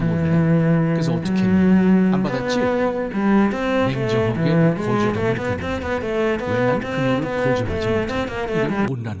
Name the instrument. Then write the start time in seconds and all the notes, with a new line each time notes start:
cello
0.00 E3
1.23 F#3
2.28 B3
3.13 G3
3.52 C4
3.93 A3
4.36 E3
4.76 G#3
5.15 A3
5.37 B3
5.61 C4
5.82 B3
6.01 A3
6.39 B3
6.82 C4
7.22 B3
7.68 A3
8.08 C4
8.28 A#3
8.48 A3
8.69 G3